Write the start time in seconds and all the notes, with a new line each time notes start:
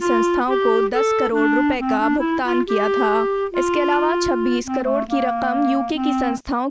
0.00 F4
0.47 G4
0.91 A4
1.32 D4
1.78 C4
1.99 D4
2.18 E4
2.44 F4
2.66 G4
3.51 F4
4.64 C4
4.83 A3
5.08 A#3
5.93 C4